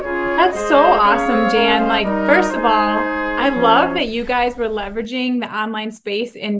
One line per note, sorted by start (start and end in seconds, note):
0.00 0.52 C#3
0.00 0.52 F4
0.00 0.54 G#4
0.00 0.50 C#5
0.50 1.03 G#3
0.50 1.52 G#4
0.50 1.02 C5
0.50 1.00 D#5
1.02 1.28 C#4
1.02 1.76 C#5
1.02 2.02 F5
1.29 1.54 C4
1.53 1.77 A#3
1.53 2.03 C#4
1.76 2.02 G#3
1.76 2.01 C5
2.02 2.52 G3
2.02 3.53 D#4
2.02 2.53 A#4
2.02 2.49 D#5
2.49 3.53 G#3
2.49 3.49 C5
2.55 4.05 G#4
3.52 4.05 F3
3.52 4.03 C#4
3.52 4.02 C#5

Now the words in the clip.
That's so awesome, Jan. Like, first of all, I love that you guys were leveraging the online space in